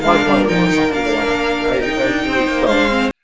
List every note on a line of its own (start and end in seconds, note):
0.00 0.25 G#3
0.00 0.48 D4
0.00 0.44 F5
0.07 2.26 A#4
0.25 0.48 G3
0.48 0.70 F3
0.48 0.89 D#4
0.48 0.92 G5
0.70 0.92 D#3
0.89 1.80 A#3
0.89 1.78 D4
0.89 1.81 F5
1.80 2.01 D#4
1.80 2.70 D#4
1.80 2.66 G5
2.01 2.23 D4
2.26 2.47 C4
2.26 3.11 C5
2.47 2.66 A#3
2.66 3.10 G#3
2.66 2.89 D4
2.66 3.10 F5
2.89 3.11 C4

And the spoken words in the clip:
was one of the most popular ones. yeah. I, I, agree. So,